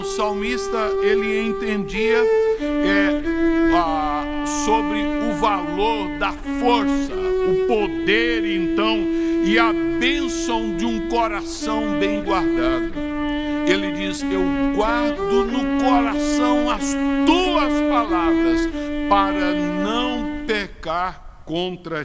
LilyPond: \new Staff \with { instrumentName = "viola" } { \time 4/4 \tempo 4 = 93 g'2. a'4 | d'4 e'4 d'2~ | d'2 cis'4 fis'4 | e'1~ |
e'2 d'4 e'4 | d'2 cis'4 d'8 g'8 | cis'4 d'4 cis'4 d'4 | e'4 d'2. | }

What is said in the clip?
o salmista ele entendia é, a, sobre o valor da força, o poder, então, e a bênção de um coração bem guardado. Ele diz: Eu guardo no coração as tuas palavras, para não pecar contra